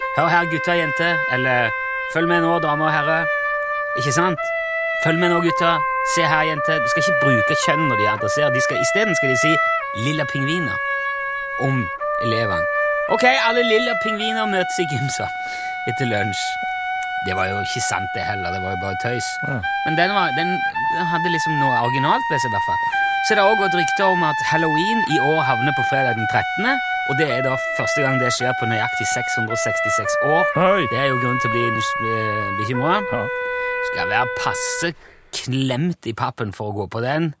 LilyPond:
\new Staff \with { instrumentName = "trumpet" } { \time 4/4 \tempo 4 = 55 c''2 d''2 | e''4 c''4 d''4 c''8 d''8 | e''4 cis''2 d''4 | e''4 fis''2.~ |
fis''2 g''4 a''4 | ais''4 g''4 a''4 g''4 | fis''4 e''4 fis''4 e''8 d''8 | cis''2 b'2 | }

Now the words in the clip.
'Hør her, gutter og jenter', eller 'Følg med nå, damer og herrer'. Ikke sant? Følg med nå, gutter. Se her, jenter. Du skal ikke bruke kjønn når de adresserer. De skal, Isteden skal de si 'lilla pingviner' om elevene. Ok, alle lilla pingviner møtes i gymsalen etter lunsj. Det var jo ikke sant, det heller. Det var jo bare tøys. Men den, var, den, hadde liksom noe originalt ved seg, i hvert fall. Så det har også gått rykter om at halloween i år havner på fredag den 13., og det er da første gang det skjer på nøyaktig 666 år. Oi. Det er jo grunn til å bli uh, bekymra. Ja. Skal være passe klemt i pappen for å gå på den.